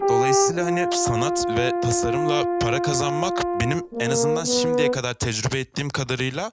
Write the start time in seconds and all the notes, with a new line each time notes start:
0.00 G4
0.55 F4
3.92 A#3
4.41 B3